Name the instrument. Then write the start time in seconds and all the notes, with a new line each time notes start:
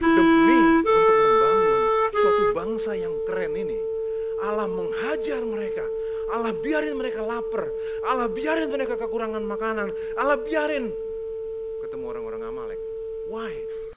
clarinet
0.01 E4
0.83 A4
2.13 G#4
2.53 A4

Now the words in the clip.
demi untuk membangun suatu bangsa yang keren ini. Allah menghajar mereka. Allah biarin mereka lapar. Allah biarin mereka kekurangan makanan. Allah biarin ketemu orang-orang Amalek. Why?